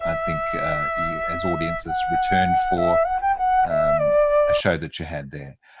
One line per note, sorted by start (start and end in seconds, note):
0.00 1.83 E5
1.85 2.77 F#5
2.77 3.04 E5
3.04 3.19 F#5
3.21 3.36 G5
3.36 3.67 F#5
3.68 3.98 E5
3.98 4.59 D5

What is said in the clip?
I think uh, you, as audiences returned for um, a show that you had there.